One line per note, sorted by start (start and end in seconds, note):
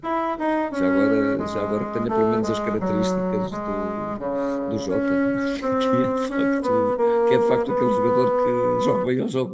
0.03 0.38 E4
0.38 0.71 D#4
0.71 1.38 C#4
1.38 2.07 G#3
2.08 2.42 A3
2.42 2.77 G#3
2.80 3.50 F#3
3.50 4.18 G#3
4.18 4.88 C#3
4.88 5.58 C#4
5.61 6.29 C4
6.29 6.62 C#4
6.62 6.97 B3
6.97 7.66 A#3
7.67 9.06 B3